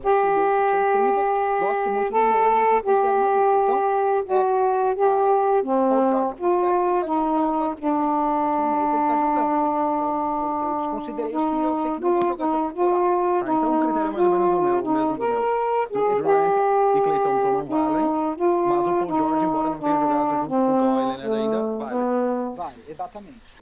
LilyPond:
\new Staff \with { instrumentName = "saxophone" } { \time 4/4 \tempo 4 = 85 g'2. a'4 | g'2 fis'4 g'4 | c'4 f'4 dis'4 d'4~ | d'1 |
dis'4 f'8 dis'8 f'4 dis'4 | f'4 dis'8 ais'4 gis'8 g'4~ | g'4 dis'4 f'4 dis'4 | d'4 c'4 a4 b4 | }